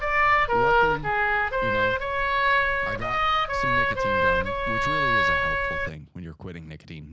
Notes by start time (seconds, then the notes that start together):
0.00 D5
0.48 A#4
1.03 G#4
1.51 C5
2.00 C#5
3.00 D#5
3.48 C#5
3.95 C5
4.44 C#5